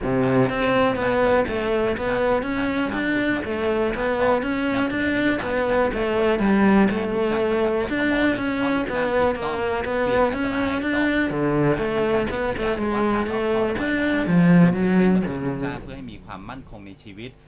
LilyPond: \new Staff \with { instrumentName = "cello" } { \time 4/4 \tempo 4 = 122 c4 c'4 b4 a4 | b4 cis'4 d'4 a4 | b4 cis'4 d'4 b4 | a4 g4 a2 |
d'4 cis'4 b4 ais4 | b4 cis'4 d'4 d4 | a4 b8 a8 gis4 a4 | d'4 f4 fis4 cis4 | }